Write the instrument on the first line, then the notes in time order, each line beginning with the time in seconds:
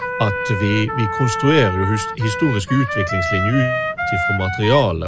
trumpet
0.00 B4
0.87 A4
2.20 B4
2.67 C#5
2.87 D5
3.08 E5
3.51 D#5
3.97 F5
4.39 F#5
4.61 A#5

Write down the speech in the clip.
at vi, vi konstruerer jo historiske utviklingslinjer ut fra materialet.